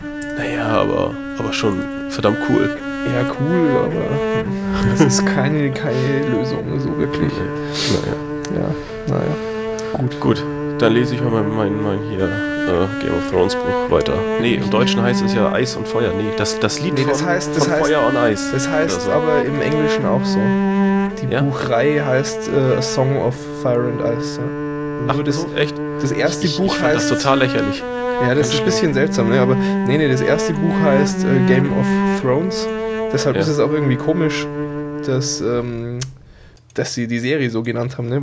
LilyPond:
\new Staff \with { instrumentName = "cello" } { \time 4/4 \tempo 4 = 54 d'4 cis'4 d'8 cis'8 b8 a8 | g4 a4 d2 | a4 d2 d'8 cis'8 | b8 a8 g4 a4 d4 |
d'8 cis'8 b8 a8 g4 a4~ | a4 d2. | d'8 cis'8 b8 a8 g4 a8 g8 | fis8 g8 a4 d2 | }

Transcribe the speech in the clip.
Naja, aber, aber schon verdammt cool. Ja, cool, aber das ist keine, keine Lösung, so wirklich. Nee. Naja. Ja, naja. Gut. Gut, dann lese ich mal mein, mein, mein hier äh, Game of Thrones Buch weiter. Nee, im Deutschen heißt es ja Eis und Feuer. Nee, das, das Lied Nee, von, das heißt- das von heißt- Feuer und Eis. Das heißt so. aber im Englischen auch so. Die Ja? Buchreihe heißt äh, A Song of Fire and Ice. Ja. Ach, Nur das, so, echt? das erste ich, Buch ich fand heißt. das total lächerlich. Ja, das Ganz ist ein schlimm. bisschen seltsam, ne? aber nee, nee, das erste Buch heißt äh, Game of Thrones. Deshalb Ja. ist es auch irgendwie komisch, dass, ähm, dass sie die Serie so genannt haben, ne?